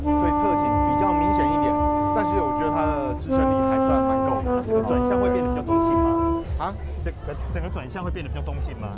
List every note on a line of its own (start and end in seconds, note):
0.00 3.20 D4
3.25 4.43 C4
4.43 4.63 B3
4.64 4.84 A3
4.84 5.64 B3
5.64 6.44 E4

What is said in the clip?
所以侧倾比较明显一点。但是我觉得它的支撑力还算蛮够的。那整个转向会变得比较中性吗？啊，整个整个转向会变得比较中性吗？